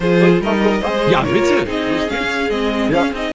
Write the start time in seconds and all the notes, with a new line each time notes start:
0.00 F3 F4 G#4 C5
0.40 G3 D#4 A#4 D#5
0.81 G#3 G#4 C5
1.23 A#3 F4 A#4 C#5
1.65 C4 D#4 G#4 D#5
2.07 C#4 F5
2.49 G#3 C4 D#5
2.91 C#4 F5
3.12 C4 D#4 D#5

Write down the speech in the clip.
soll ich es mal kurz anspielen? Ja, bitte, los geht's. Ja,